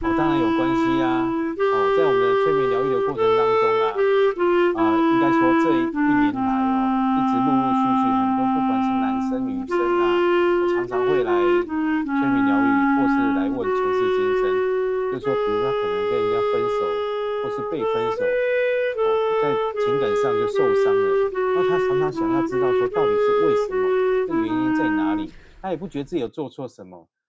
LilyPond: \new Staff \with { instrumentName = "clarinet" } { \time 4/4 \tempo 4 = 76 e'2 g'2 | a'4 g'8 f'8 e'4. d'8 | c'1~ | c'16 f'4. fis'8 f'8 dis'8 cis'8.~ |
cis'4~ cis'16 fis'2 gis'8.~ | gis'2~ gis'8 a'8 b'4 | a'4 gis'4 g'4 fis'4 | e'8 fis'8 gis'4 fis'8. e'16 dis'4 | }